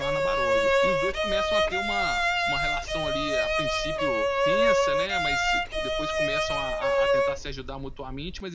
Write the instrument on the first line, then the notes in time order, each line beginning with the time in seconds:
violin
0.00 C#5
1.13 D#5
1.71 F5
2.87 D#5
3.98 C#5
5.08 F5
5.71 D#5
6.81 C#5